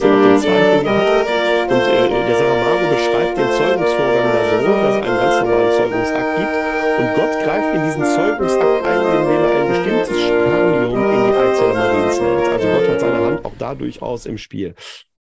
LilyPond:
<<
  \new Staff \with { instrumentName = "clarinet" } { \time 4/4 \tempo 4 = 143 g'4 d''4 dis''4 d''4 | c''4 d''2. | c''4 d''2 dis''4 | f''4 d''4 g''2~ |
g''2. f''4 | dis''4 f''8 dis''8 d''4 c''4 | ais'2 dis''2 | f''8 dis''8 cis''4 c''8 ais'4. | }
  \new Staff \with { instrumentName = "violin" } { \time 4/4 d'4 a'4 ais'2 | c''4 ais'2. | c''4 ais'2. | c''4 ais'2.~ |
ais'1 | c''2~ c''8 ais'4 a'8 | f'2 ais'4 c''4~ | c''4. ais'8 a'4 f'4 | }
  \new Staff \with { instrumentName = "horn" } { \time 4/4 ais4 d'4 g'4 f'4~ | f'1~ | f'2. g'4 | f'2 dis'2~ |
dis'2. f'4 | g'4 f'2~ f'8 dis'8 | d'2 g'2 | f'2 dis'8 cis'4. | }
  \new Staff \with { instrumentName = "bassoon" } { \time 4/4 g4 fis4 g8 a8 ais4 | a4 ais2. | a4 ais4 a4 g4 | a4 ais4 dis2~ |
dis2 dis'4 d'4 | c'8 ais8 a4 ais4 f4 | ais,2 g4 c'8 ais8 | a4 ais4 f4 ais,4 | }
>>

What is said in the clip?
sind, auch den Zweifeln, die er hat. Und äh, der Saramago beschreibt den Zeugungsvorgang da so, dass es einen ganz normalen Zeugungsakt gibt. Und Gott greift in diesen Zeugungsakt ein, indem er ein bestimmtes Spermium in die Eizelle Mariens lenkt. Also Gott hat seine Hand auch da durchaus im Spiel.